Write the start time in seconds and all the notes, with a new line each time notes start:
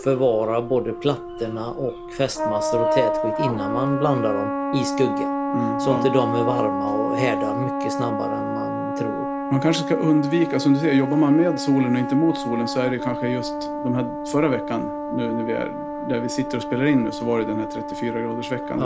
0.00 F4
2.35 D#4
3.54 C#4
12.95 D4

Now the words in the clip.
förvara både plattorna och fästmassor och tätskikt innan man blandar dem i skugga. så inte de är varma och härdar mycket snabbare än man tror. Man kanske ska undvika, som du säger, jobbar man med solen och inte mot solen så är det kanske just de här förra veckan, nu när vi är där vi sitter och spelar in nu, så var det den här 34 graders veckan där